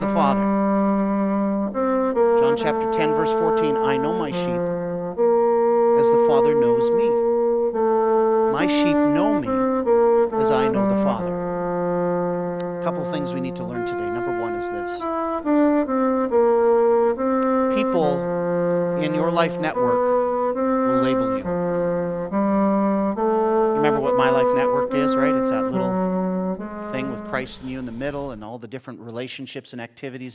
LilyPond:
\new Staff \with { instrumentName = "bassoon" } { \time 4/4 \tempo 4 = 70 g2 c'8 ais8 a4~ | a4 f4 ais2~ | ais4 a4 d'4 c'8 ais8 | a8 g8 f2. |
f'4. e'8 d'8 c'8 ais4 | c'4 f2 b4 | c'4 f4 g4 a4 | b4 c'4 fis4 gis4 | }